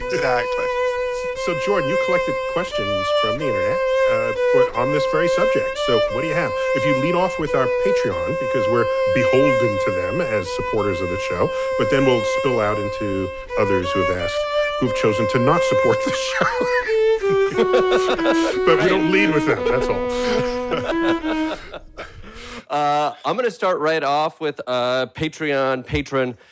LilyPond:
\new Staff \with { instrumentName = "violin" } { \time 4/4 \tempo 4 = 89 b'2 c''2 | d''4 c''4. b'8 c''4~ | c''8 d''8 c''2 b'4 | c''2.~ c''8 b'8 |
c''1 | b'8 cis''8 d''4 c''2~ | c''8 b'8 a'8 g'8 fis'4 e'8 fis'8 | dis'4 b2 e'8 dis'8 | }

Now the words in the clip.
Exactly. So, Jordan, you collected questions from the internet uh, for, on this very subject. So, what do you have? If you lead off with our Patreon, because we're beholden to them as supporters of the show, but then we'll spill out into others who have asked, who've chosen to not support the show. but we don't lead with them. That's all. uh, I'm going to start right off with uh, Patreon patron